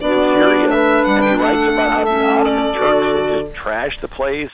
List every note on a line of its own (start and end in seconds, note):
0.00 0.67 B3
0.00 2.07 D4
0.00 0.71 F#4
0.00 0.69 D5
0.67 1.01 A3
0.67 1.38 B4
0.67 1.04 E5
1.04 1.37 G3
1.04 1.21 F#5
1.21 1.38 G5
1.37 2.75 A3
1.37 3.45 A4
1.37 2.05 F#5
2.05 2.74 C#4
2.05 2.39 E5
2.44 3.47 D5
2.74 3.48 D3
2.74 3.43 F#4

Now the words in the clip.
and Syria and he writes about how the Ottoman Turks had just trashed the place